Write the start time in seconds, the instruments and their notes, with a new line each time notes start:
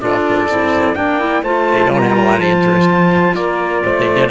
0.00 cello D4, clarinet F4, saxophone A4, trumpet D5
0.49 cello C4, clarinet E4
0.95 cello A#3, clarinet D4, saxophone D5, trumpet G5
1.19 clarinet E4
1.41 cello A3, clarinet F4, saxophone C5, trumpet A5
1.89 cello G3, saxophone A#4, trumpet A#5
2.37 cello F3, saxophone C5, trumpet A5
3.34 cello A#3, saxophone A#4, trumpet D5
3.82 cello A3, saxophone C5